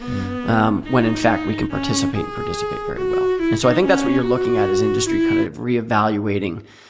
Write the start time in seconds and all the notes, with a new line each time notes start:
0.00 B3
0.85 D#4
1.70 C#4
2.14 G#4
2.97 F#4
3.39 E4
3.61 D#4
3.81 C#4
4.22 F#4
5.06 E4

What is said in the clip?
Mm. Um, when in fact we can participate and participate very well. And so I think that's what you're looking at as industry kind of reevaluating